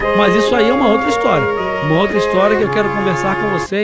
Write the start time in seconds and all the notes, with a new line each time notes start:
0.00 G#3 G#4 C5 D#5
0.51 C#4 C#5 F5
0.78 C4
1.04 A#3 A#4
1.32 G#3
1.56 F#3 D#5
2.10 G#3 G#4 C5
2.36 F#4
2.62 C#3 F4 G#4 C#5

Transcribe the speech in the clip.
Mas isso aí é uma outra história uma outra história que eu quero conversar com você